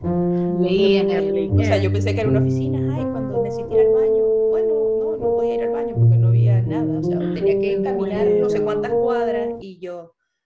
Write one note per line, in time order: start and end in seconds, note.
0.03 0.76 F3
0.76 1.49 G3
1.49 2.23 G2
2.24 2.96 C3
2.96 3.33 C4
3.33 3.70 A#3
3.70 5.19 A3
5.21 5.95 A#3
5.95 6.66 A#2
6.66 7.02 D#3
7.02 7.39 F3
7.40 8.14 G3
8.14 8.87 G#3
8.87 9.61 A#3